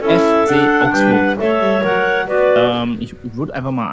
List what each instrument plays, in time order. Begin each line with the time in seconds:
0.00 double bass C#4, clarinet E4 A4 E5
0.46 double bass D4, clarinet D4 F#5
0.92 double bass G3, clarinet B4 G5
1.12 clarinet F#5
1.36 double bass A3, clarinet A4 C#5 E5
1.59 double bass G3
1.81 double bass F#3, clarinet A#4 F#5
2.26 double bass B3, clarinet F#4 B4 D5